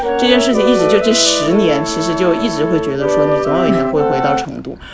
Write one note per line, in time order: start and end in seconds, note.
0.00 0.49 A#3
0.00 0.49 C#4
0.00 0.52 C#5
0.00 0.28 F#5
0.30 0.53 E5
0.49 0.76 B3
0.49 0.98 F#4
0.49 1.46 B4
0.49 1.00 D5
0.76 1.01 A3
1.00 1.51 G#3
1.00 2.96 E4
1.00 1.25 E5
1.25 1.48 D5
1.46 2.99 A3
1.46 2.94 A4
1.46 2.96 C#5
2.96 3.45 B3
2.96 3.45 D4
2.96 3.94 G4
2.96 3.44 D5
3.44 3.94 C4
3.44 4.45 C4
3.44 3.93 E5
3.94 4.43 A3
3.94 4.43 A4
3.94 4.45 F#5